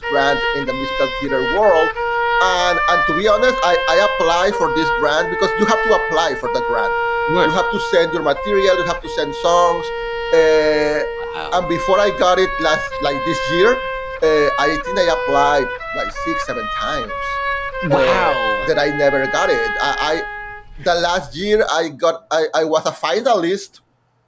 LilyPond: \new Staff \with { instrumentName = "oboe" } { \time 4/4 \tempo 4 = 93 ais'4 c''4 ais'8 a'8 ais'4 | d''4 c''2 ais'4 | a'2 ais'2~ | ais'4 c''4 ais'2~ |
ais'2 c''4 cis''4 | c''2 cis''4 b'4~ | b'8 e''8 cis''8 dis''4 cis''4 c''16 ais'16 | c''4 gis'2. | }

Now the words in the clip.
grant in the musical theater world. And, and to be honest, I, I applied for this grant because you have to apply for the grant. Right. You have to send your material, you have to send songs. Uh, wow. And before I got it last, like this year, uh, I think I applied like six, seven times. Wow. Uh, that I never got it. I, I the last year I got I, I was a finalist